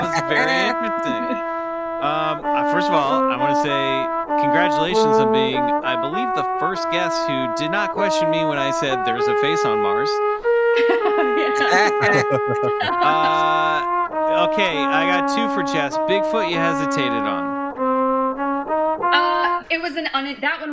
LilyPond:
\new Staff \with { instrumentName = "trombone" } { \time 4/4 \tempo 4 = 98 e'1 | d'4 c'8 d'8 e'4 d'4 | a4 d'8 e'8 fis'4 e'4~ | e'4 dis'4 e'8 fis'8 gis'4~ |
gis'4 ais'4 gis'2~ | gis'4 f'2 dis'4 | cis'2 dis'4 cis'4~ | cis'4 c'4 cis'8 dis'8 f'4 | }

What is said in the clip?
was very interesting. Um, first of all, I want to say congratulations on being, I believe, the first guest who did not question me when I said there's a face on Mars. yeah. Uh, okay, I got two for Jess. Bigfoot, you hesitated on. Uh, it was an un- that one